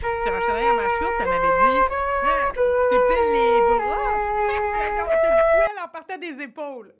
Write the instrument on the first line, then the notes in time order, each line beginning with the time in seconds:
flute
0.02 A#4
1.25 C5
1.89 C#5
2.56 B4
3.16 A#4
3.78 G#4
5.06 E5